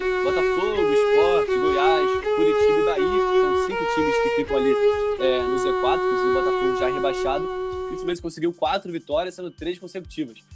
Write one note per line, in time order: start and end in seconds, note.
0.00 0.74 F#4
0.75 1.48 G#4
1.48 2.22 F#4
2.24 2.96 G#4
2.96 3.70 F#4
3.70 4.44 A#4
4.48 5.18 G#4
5.18 8.13 F#4